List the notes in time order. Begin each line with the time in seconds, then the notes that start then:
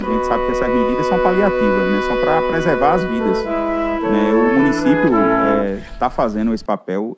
0.00 B3 F#4 B4 D#5
3.18 A3
3.43 G#3 E4 E5
4.00 A3 C#5
4.26 A4
4.55 E3 D4 B4
4.83 G#4
5.09 A2 C#4 E4 A4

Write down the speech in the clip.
a gente sabe que essas medidas são paliativas, né? são para preservar as vidas. Né? O município está é, tá fazendo esse papel.